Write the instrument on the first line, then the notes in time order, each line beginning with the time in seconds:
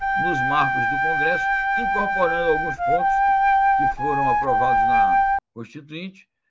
flute
0.00 G5
2.77 F5
2.98 G5
3.97 G#5
4.46 G5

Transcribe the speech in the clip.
nos marcos do Congresso, incorporando alguns pontos que foram aprovados na Constituinte,